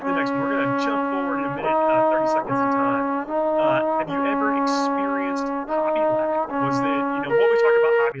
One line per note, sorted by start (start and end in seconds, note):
0.00 1.62 C#4
1.63 2.44 D#4
2.47 3.27 C#4
3.27 4.06 D#4
4.06 5.67 C#4
5.67 6.48 D#4
6.49 7.29 C#4
7.29 8.10 A#4